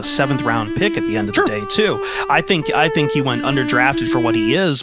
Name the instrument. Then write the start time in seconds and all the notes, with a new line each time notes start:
viola
0.03 D4
0.66 E4
1.28 G4
2.61 A4
3.27 D4
3.92 E4